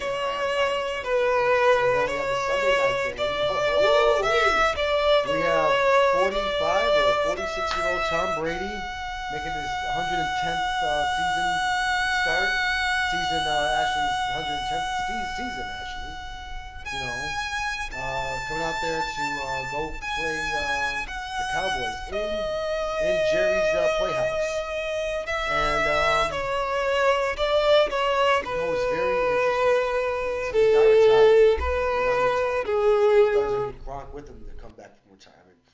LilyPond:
\new Staff \with { instrumentName = "violin" } { \time 4/4 \tempo 4 = 57 cis''4 b'4 cis''4 d''4 | e''8 d''8 cis''4 d''4 e''4 | fis''1~ | fis''1 |
gis''4 a''2 gis''4 | fis''4 dis''2. | e''4 cis''4 d''8 cis''8 b'4~ | b'4 a'4 b'4 gis'4 | }